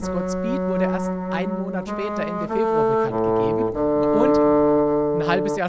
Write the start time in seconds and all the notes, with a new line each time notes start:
0.01 F#3
1.86 G#3
2.48 A3
3.08 A2
3.73 D3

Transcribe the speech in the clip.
Scott Speed, wurde erst einen Monat später, Ende Februar, bekannt gegeben. Noch und Legende. ein halbes Jahr